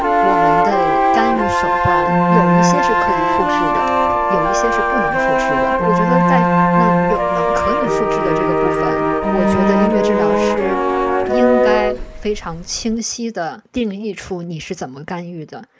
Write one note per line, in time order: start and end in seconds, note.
0.00 0.66 D4
0.00 0.68 F4
0.00 0.70 A4
0.00 0.69 F5
0.66 1.34 E4
0.66 1.36 G4
0.66 3.43 C5
0.66 1.37 G5
1.36 5.11 F4
1.36 2.07 F4
1.36 4.43 A5
2.07 2.75 F3
2.75 3.09 F4
3.10 3.40 E4
3.40 3.74 D4
3.40 5.13 D5
3.78 4.10 C4
4.10 5.12 A#3
4.43 5.80 G5
5.12 5.79 C4
5.12 5.80 E4
5.12 7.18 C5
5.79 7.15 F3
5.79 7.86 F4
5.79 7.17 A5
7.15 7.83 A#3
7.15 9.91 A#4
7.15 7.85 D5
7.85 9.22 D#3
7.85 9.22 G4
7.85 9.89 D#5
9.22 9.90 G3
9.22 10.59 D#4
9.90 10.57 G#3
9.90 10.61 G#4
9.90 10.58 B4
10.57 11.26 A#3
10.57 11.26 C#4
10.57 11.97 F#4
10.57 11.26 C#5
11.26 11.94 B3
11.26 11.95 B3
11.26 11.94 D#5